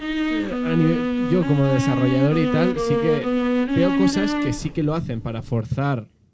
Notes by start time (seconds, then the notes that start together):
0.00 D#4
0.50 B3
1.41 C#4
2.29 B3
2.75 A#3
3.22 B3
3.67 C#4
4.12 D4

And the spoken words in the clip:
eh, a nivel, yo como desarrollador y tal, sí que veo cosas que sí que lo hacen para forzar